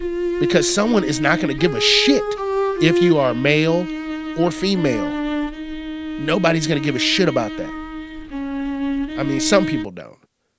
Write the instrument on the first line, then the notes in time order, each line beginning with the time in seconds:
viola
0.00 F4
0.80 D#4
1.58 G#4
2.37 G4
2.76 F4
3.14 D#4
4.75 D4
5.52 D#4
8.30 C#4
9.08 D#4